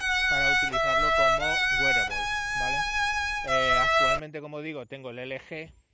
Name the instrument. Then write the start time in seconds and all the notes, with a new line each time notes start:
violin
0.00 F#5
0.72 E5
1.39 F#5
2.10 G#5
3.47 E5